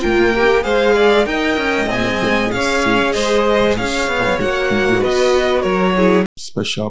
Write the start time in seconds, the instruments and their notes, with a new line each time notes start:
0.00 cello A#3, viola F4, violin A#4 G5
0.35 viola G4
0.62 cello G#3, viola G#4, violin C5 F5
0.95 violin D5
1.25 cello D#4, viola A#4, violin D#5 G5
1.56 cello C#4
1.86 cello C4, viola G#4, violin G#5
2.51 cello C#4, violin C#5 F5
3.12 cello G#3, violin C5 D#5
3.76 cello C#4, violin C#5 F5
4.07 cello B3
4.38 cello A#3, viola F#4, violin F#5
5.00 cello B3, violin B4 D#5
5.61 cello F#3, violin A#4 C#5
5.95 viola E4, violin G#4